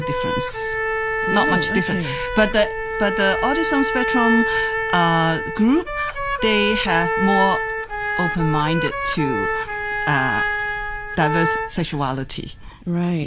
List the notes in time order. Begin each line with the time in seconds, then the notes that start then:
0.00 B4
0.53 A4
2.04 B4
2.55 A4
5.85 D5
6.14 C#5
6.38 B4
6.85 A4
7.89 G#4
8.37 A4
8.65 B4
8.90 C#5
9.17 A4
9.66 G#4
11.19 A4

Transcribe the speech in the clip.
difference, not Oh, much difference. okay. But the but the autism spectrum uh, group they have more open minded to uh, diverse sexuality. Right.